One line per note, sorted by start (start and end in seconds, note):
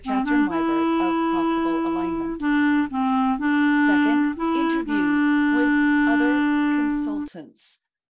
0.04 0.24 C4
0.24 0.48 D4
0.48 2.39 E4
2.39 2.88 D4
2.90 3.38 C4
3.38 4.35 D4
4.36 4.84 E4
4.85 7.27 D4